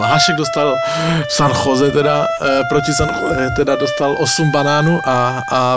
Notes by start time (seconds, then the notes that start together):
0.00 F5
0.42 E5
1.18 D5
2.00 E5
2.42 F5
3.65 D5
4.02 G5